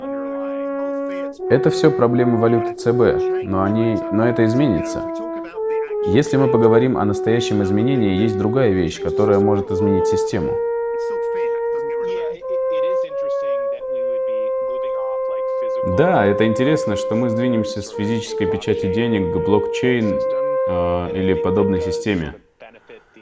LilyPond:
\new Staff \with { instrumentName = "horn" } { \time 4/4 \tempo 4 = 87 cis'2 fis'4 f'4 | fis'4 e'2. | a'8 gis'8 a'4 fis'2~ | fis'4 g'4 a'4 ais'4~ |
ais'2 c''4 cis''4 | c''1~ | c''2 ais'8 a'8 ais'4~ | ais'4 c''4. ais'4. | }